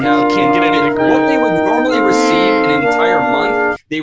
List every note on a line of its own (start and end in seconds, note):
0.00 0.95 D4
0.00 0.94 F4
0.00 1.89 A#4
0.00 0.94 F5
0.94 1.88 D#4
0.94 2.79 D#4
0.94 1.90 G5
1.89 2.83 C4
1.89 2.81 A4
1.89 3.76 F5
2.79 3.73 A#3
2.79 3.76 D4
2.79 3.28 A#4
3.29 3.76 G#4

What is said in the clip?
have Can't get anything graded. What they would normally receive Mm. an entire month, they